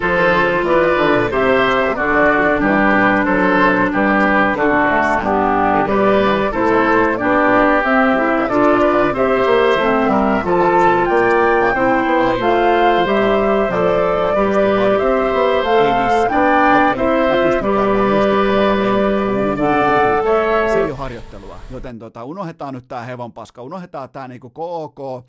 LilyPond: <<
  \new Staff \with { instrumentName = "flute" } { \time 4/4 \tempo 4 = 92 c''4 d''4 e''4 d''4 | b'4 c''4 b'4 a'4 | g'4 d''4 c''4 d''4 | e''4 d''4 e''2 |
a''4 g''2 f''4 | e''4 d''2 e''4 | f''4 g''4 e''4 d''4~ | d''2 fis''4 e''4 | }
  \new Staff \with { instrumentName = "oboe" } { \time 4/4 a'4 b'4 c''4 fis'4 | g'4 a'4 g'4 fis'4 | d'4 b'4 a'4 g'4~ | g'4 a'8 b'8 c''4. ais'8 |
a'4 d''4 c''2~ | c''2 b'4 c''4~ | c''4 d''4 c''4 b'4~ | b'2 d''4 cis''4 | }
  \new Staff \with { instrumentName = "clarinet" } { \time 4/4 f'2 g'4 d'4~ | d'2.~ d'8 a8 | b4 g'4 e'4 d'4 | c'8 e'8 f'4 g'4 c'4 |
f'2 e'4 f'4 | g'4 a'4 g'2 | a'4 d'4 e'8 f'8 g'4~ | g'2 a'4.~ a'16 g'16 | }
  \new Staff \with { instrumentName = "bassoon" } { \time 4/4 f4 e8 d8 c4 d4 | g4 fis4 g4 d4 | g,4 g4 a4 b4 | c'4 d'4 c'8 ais8 a8 g8 |
f4 ais4 c'8 b8 a4 | g4 f4 g4 c'8 b8 | a4 b4 c'4 g4~ | g2 d4 a4 | }
>>